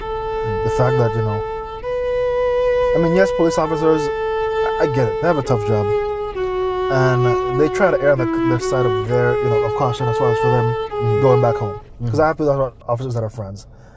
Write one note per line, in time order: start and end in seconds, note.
0.00 1.82 A4
1.82 3.63 B4
3.63 5.45 A4
5.45 6.34 G#4
6.34 8.16 F#4
8.16 8.60 E4
8.60 9.05 F#4
9.09 9.98 G#4
9.98 10.89 A4
10.89 11.80 G#4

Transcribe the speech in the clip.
Hmm. The fact that you know, I mean, yes, police officers, I, I get it; they have a tough job, and they try to err on the, the side of their, you know, of caution as far as for them mm-hmm. going back home. Mm-hmm. Because I have police officers that are friends,